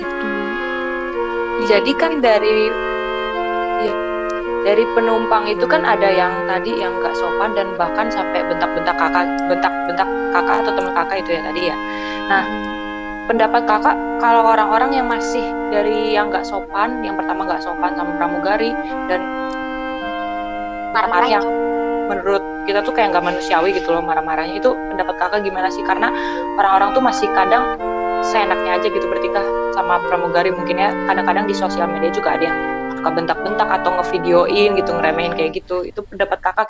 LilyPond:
<<
  \new Staff \with { instrumentName = "flute" } { \time 4/4 \tempo 4 = 54 cis''2 dis''4 f''8 dis''8 | cis''4 c''4 cis''4 dis''4 | f''4 g''4 gis''2 | f''2. g''4~ |
g''2 f''2 | g''2~ g''8 gis''8 ais''4 | g''4 f''8 dis''8 d''4 c''4 | ais'2 a'4 g'4 | }
  \new Staff \with { instrumentName = "oboe" } { \time 4/4 gis'4 ais'4 c''2 | ais'4 a'4 ais'4 gis'4~ | gis'4 ais'4 c''2 | ais'1~ |
ais'4 c''2 ais'4~ | ais'1 | dis''8 d''8 c''4. ais'4 a'8~ | a'8 g'4. fis'4 d'4 | }
  \new Staff \with { instrumentName = "clarinet" } { \time 4/4 f'2 fis'4 f'4~ | f'2. dis'4 | cis'2 dis'2 | d'2. dis'4~ |
dis'2. d'4 | dis'2. f'4 | dis'4 f'2 g'8 d'8~ | d'4 dis'8 c'8 a8 ais16 c'16 ais4 | }
  \new Staff \with { instrumentName = "bassoon" } { \time 4/4 cis'8 c'8 ais4 a2 | ais4 f4 ais4 c'4 | cis'4 ais4 gis2 | ais2. dis'4 |
d'4 c'4 gis4 ais4 | dis2 dis'4 d'4 | c'8 ais8 a4 ais4 e8 fis8 | g4 c4 d4 g,4 | }
>>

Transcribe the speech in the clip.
gitu. Iya, Jadi kan dari ya, dari penumpang itu kan ada yang tadi yang nggak sopan dan bahkan sampai bentak-bentak kakak, bentak-bentak kakak atau teman kakak itu ya tadi ya. Nah, Mm. pendapat kakak kalau orang-orang yang masih dari yang nggak sopan, yang pertama nggak sopan sama pramugari dan marah yang menurut kita tuh kayak nggak manusiawi gitu loh marah-marahnya itu pendapat kakak gimana sih? Karena orang-orang tuh masih kadang seenaknya aja gitu bertingkah sama pramugari mungkin ya kadang-kadang di sosial media juga ada yang suka bentak-bentak atau ngevideoin gitu ngeremehin kayak gitu itu pendapat kakak